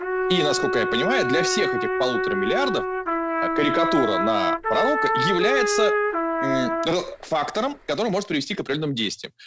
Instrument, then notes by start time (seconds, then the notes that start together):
trumpet
0.00 F#4
3.06 E4
4.64 A4
5.40 G#4
6.13 E4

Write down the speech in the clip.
И, насколько я понимаю, для всех этих полутора миллиардов э, карикатура на пророка является фактором, который может привести к определенным действиям.